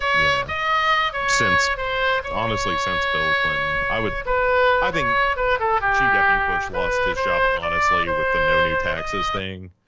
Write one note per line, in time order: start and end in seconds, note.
0.00 0.44 C#5
0.48 1.12 D#5
1.12 1.77 C#5
1.77 2.22 C5
2.23 4.25 C#5
4.25 4.92 B4
4.92 5.36 C#5
5.36 5.58 B4
5.59 5.80 A4
5.80 6.70 G4
6.73 7.15 B4
7.15 7.60 C5
7.61 8.06 D5
8.06 8.96 C5
8.96 9.40 D#5